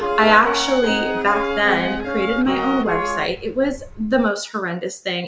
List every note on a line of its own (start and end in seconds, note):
0.00 0.20 C#4
0.00 0.20 F4
0.00 0.41 G#4
0.00 0.45 F5
0.21 0.41 B3
0.21 0.41 D#4
0.41 0.82 A#3
0.41 0.83 C#4
0.41 0.81 A#4
0.41 1.25 F#5
0.81 1.25 C4
0.81 1.26 D#4
0.81 2.43 G#4
1.25 1.62 C#4
1.25 1.65 C#4
1.25 1.62 F5
1.62 2.06 G#3
1.62 2.03 C4
1.62 2.03 F#5
2.03 2.44 C#4
2.03 2.46 C#4
2.03 2.44 F5
2.45 2.85 F#3
2.45 2.87 F#4
2.45 2.83 A#4
2.45 2.86 D#5
2.83 3.26 G#3
2.83 3.28 F4
2.83 3.24 G#4
2.83 3.27 C#5